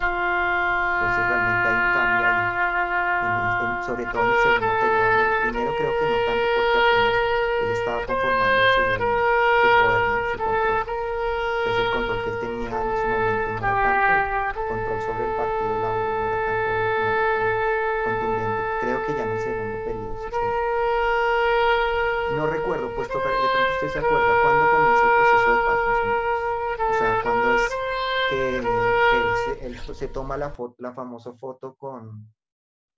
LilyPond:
\new Staff \with { instrumentName = "oboe" } { \time 4/4 \tempo 4 = 65 f'1~ | f'8 ais'8 a'4 ais'2~ | ais'8. c''4 ais'4. a'8 ais'16~ | ais'4.~ ais'16 a'4 g'4 a'16~ |
a'1~ | a'2 ais'2~ | ais'4 c''4 ais'2~ | ais'4 a'8 ais'8 c''4 ais'4 | }